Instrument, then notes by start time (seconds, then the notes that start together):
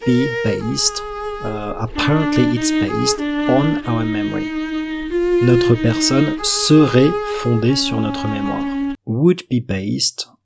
viola
0.01 A#4
0.60 G#4
1.95 D4
2.55 D#4
2.88 G#4
3.17 D4
3.84 D#4
5.10 F4
5.73 D#4
6.37 G#4
7.67 C#4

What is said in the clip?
be based, uh, apparently it's based, on our memory. Notre personne serait fondée sur notre mémoire. Would be based